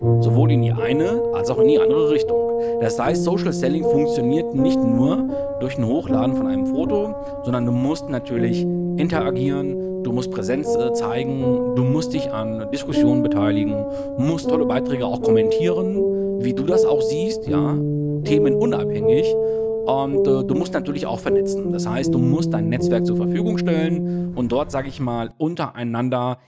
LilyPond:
\new Staff \with { instrumentName = "tuba" } { \time 4/4 \tempo 4 = 79 ais,4 ais4 a4 ais4 | f4 ais4 c'4 cis'4 | c'4 cis'2 f4 | fis2 ais4 b4 |
cis'4 d'4 cis'4 b4 | a4 g4 a4 d4 | gis4 a4. g8 fis4 | g8 f8 e4 f2 | }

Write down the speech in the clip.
Sowohl in die eine als auch in die andere Richtung. Das heißt, Social Selling funktioniert nicht nur durch ein Hochladen von einem Foto, sondern du musst natürlich interagieren, du musst Präsenz äh, zeigen, du musst dich an Diskussionen beteiligen, musst tolle Beiträge auch kommentieren, wie du das auch siehst, ja, themenunabhängig und äh, du musst natürlich auch vernetzen. Das heißt, du musst dein Netzwerk zur Verfügung stellen und dort, sage ich mal, untereinander